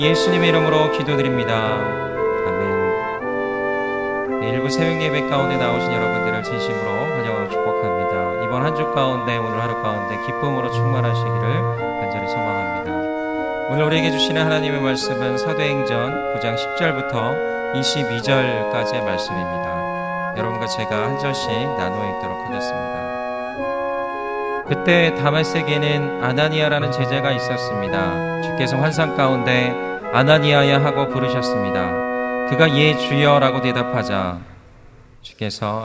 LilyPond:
<<
  \new Staff \with { instrumentName = "trumpet" } { \time 4/4 \tempo 4 = 56 a'4 b'4 c''4 d''4 | e''4 f''4 e''4 f''4 | d''2. f''4 | fis''4 gis''2 f''4 |
fis''4 gis''2 ais''4~ | ais''4 gis''2 fis''4~ | fis''4 dis''4 gis''4 fis''4 | e''4 dis''2. | }
  \new Staff \with { instrumentName = "horn" } { \time 4/4 e'4 b'4. a'8 g'4~ | g'4 a'4 ais'4 c''4 | ais'1~ | ais'4 gis'4 c''4 cis''4~ |
cis''4 c''4 cis''2~ | cis''4 dis''4 cis''8 gis'8 ais'4~ | ais'4 b'2 ais'4 | b'1 | }
  \new Staff \with { instrumentName = "trombone" } { \time 4/4 c'4 e'2 d'4 | c'2 g'4 f'4~ | f'2. d'4 | dis'2 gis'2 |
ais'4 dis'4 f'4 fis'4~ | fis'2 f'4 cis'4~ | cis'4 fis'4 e'8 dis'8 cis'4 | gis'4 fis'2. | }
  \new Staff \with { instrumentName = "tuba" } { \time 4/4 a4 gis4 a4 b4 | c'4 f4 g4 a4 | ais2 ais,4 ais4 | dis'8 cis'8 c'4 gis4 cis'4 |
ais4 gis4 f4 fis8 gis8 | ais4 b4 cis'4 fis4~ | fis4 b,4 e4 fis4 | gis8 ais8 b2. | }
>>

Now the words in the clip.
예수님의 이름으로 기도드립니다 아멘 네, 일부 새벽 예배 가운데 나오신 여러분들을 진심으로 환영하고 축복합니다. 이번 한주 가운데 오늘 하루 가운데 기쁨으로 충만하시기를 간절히 소망합니다. 오늘 우리에게 주시는 하나님의 말씀은 사도행전 9장 10절부터 22절까지의 말씀입니다. 여러분과 제가 한 절씩 나누어 읽도록 하겠습니다. 그때 다메섹에는 아나니아라는 제자가 있었습니다. 주께서 환상 가운데 아나니아야 하고 부르셨습니다. 그가 예 주여라고 대답하자 주께서